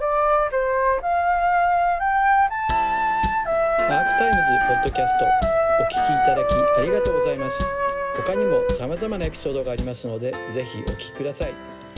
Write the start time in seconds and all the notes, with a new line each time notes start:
0.00 D5
0.51 C5
1.02 F5
1.99 G5
2.49 A5
3.45 E5
3.90 G5
4.93 F#5
5.41 E5
5.91 F#5
6.36 D5
6.86 B4
7.37 C#5
8.32 B4